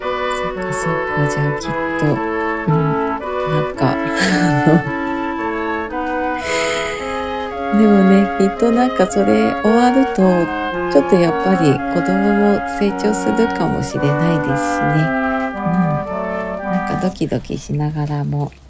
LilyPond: <<
  \new Staff \with { instrumentName = "flute" } { \time 4/4 \tempo 4 = 112 d''4 cis''4 b'2 | cis''4 a'4 d''4 e''4 | fis''4 a''2 fis''4 | e''4 gis''4 f''2 |
dis''4 f''4 fis''4 gis''8 fis''8 | gis''4 fis''4 f''2 | fis''2 d''4 f''4 | e''4 d''2. | }
  \new Staff \with { instrumentName = "oboe" } { \time 4/4 b'4 a'2 gis'4 | a'4 e'4 b'4 a'4~ | a'2 cis''4 b'4~ | b'4 dis''4 cis''2 |
dis''4 cis''2 c''4~ | c''8 cis''4. gis'2 | ais'2 fis'4 g'4~ | g'2 a'4 g'4 | }
  \new Staff \with { instrumentName = "clarinet" } { \time 4/4 fis'2. e'4~ | e'4 cis'4 fis'4 e'4 | d'4 e'2 dis'4 | gis'1~ |
gis'2 ais'4 dis'4 | f'4 cis'2.~ | cis'2 d'2 | c'4 b4 a4 b4 | }
  \new Staff \with { instrumentName = "bassoon" } { \time 4/4 b4 fis8 e8 d4 e4 | a2 b4 cis'4 | d'4 cis'4 a4 b4 | e4 c'4 cis'2 |
c'4 cis'4 ais4 gis4 | f4 ais8 c'8 cis'4 cis4 | fis2 b2 | c'4 g4 fis4 g4 | }
>>